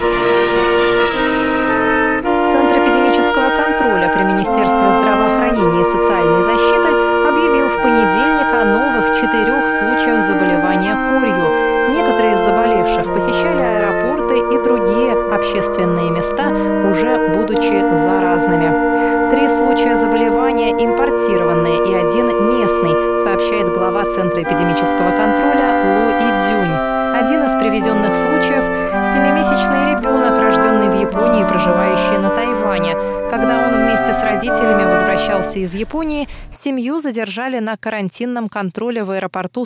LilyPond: <<
  \new Staff \with { instrumentName = "flute" } { \time 4/4 \tempo 4 = 54 d''4 dis''4 f''4 g''4 | f''8 dis''8 d''2 g''4~ | g''2~ g''8. f''4 dis''16~ | dis''8. d''2 dis''4 f''16~ |
f''2. d''4~ | d''2 f''2 | e''4 d''2 c''4 | d''8 c''8 b'4 e''4 d''4 | }
  \new Staff \with { instrumentName = "oboe" } { \time 4/4 ais'4. a'8 ais'2 | c''4 ais'2.~ | ais'4.~ ais'16 c''2 ais'16~ | ais'16 a'8 ais'2.~ ais'16~ |
ais'1~ | ais'2 g'2~ | g'4 a'4 g'8 f'8 e'4 | d'2 g'4 fis'4 | }
  \new Staff \with { instrumentName = "clarinet" } { \time 4/4 f'4 dis'4 f'4 dis'4 | c'4 f'2 dis'4~ | dis'2~ dis'8. f'4~ f'16~ | f'2~ f'8. dis'4 d'16~ |
d'2~ d'8. f'4~ f'16~ | f'2 d'2 | c'2 b4 c'4 | a4 g4 c'8 b8 a4 | }
  \new Staff \with { instrumentName = "bassoon" } { \time 4/4 ais4 c'4 d'4 dis'4 | a4 ais2 dis4~ | dis8. dis'8 d'8 c'8 ais8 a4 f16~ | f8. ais4 gis4 g8 dis8 ais16~ |
ais1~ | ais2 b2 | c'4 f4 g4 a4 | fis4 g4 c4 d4 | }
>>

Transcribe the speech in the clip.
Центр эпидемического контроля при Министерстве здравоохранения и социальной защиты объявил в понедельник о новых четырех случаях заболевания корью. Некоторые из заболевших посещали аэропорты и другие общественные места, уже будучи заразными. Три случая заболевания импортированные и один местный, сообщает глава Центра эпидемического контроля Ло Идзюнь. Один из привезенных случаев– семимесячный ребенок, рожденный в Японии, проживающий на Тайване. Когда он вместе с родителями возвращался из Японии, семью задержали на карантинном контроле в аэропорту